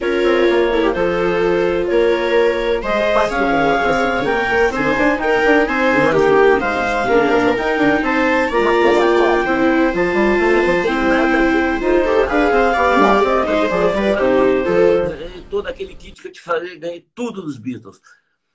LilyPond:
<<
  \new Staff \with { instrumentName = "clarinet" } { \time 4/4 \tempo 4 = 127 cis''2 c''2 | cis''2 dis''4 f''4~ | f''4 g''4 gis''4 g''4 | gis''4 g''4 f''2 |
g''4 a''4 ais''4 g''4~ | g''4 a''2 g''4~ | g''4 c''4 f''2 | dis''4 d''4 c''2 | }
  \new Staff \with { instrumentName = "viola" } { \time 4/4 ais'4. a'16 g'16 a'2 | ais'2 c''4 cis''4~ | cis''2 c''4 ais'4 | c''4 g'4 c''4 ais'4~ |
ais'4 c''4 d''2 | c''1~ | c''4. a'8 b'8 c''8 d''4~ | d''8 c''4 b'8 g'4 a'4 | }
  \new Staff \with { instrumentName = "viola" } { \time 4/4 f'4. e'8 f'2~ | f'2 gis'2~ | gis'4 ais'4 dis'2~ | dis'2. d'4 |
dis'2 f'2 | e'4 f'2 e'4~ | e'4 f'8 g'8 gis'4 g'4~ | g'8 dis'8 gis'8 g'8 dis'4 f'4 | }
  \new Staff \with { instrumentName = "bassoon" } { \time 4/4 cis'8 c'8 ais4 f2 | ais2 gis4 cis'4 | c'4 ais4 c'8 d'8 dis'8 d'8 | c'4 ais4 gis4 ais4 |
dis'8 d'8 c'4 ais2 | c'4 f8 g8 a8 f8 c'4~ | c'4 dis'4 d'8 c'8 b8 g8 | c'8 gis8 f8 g8 c4 f4 | }
>>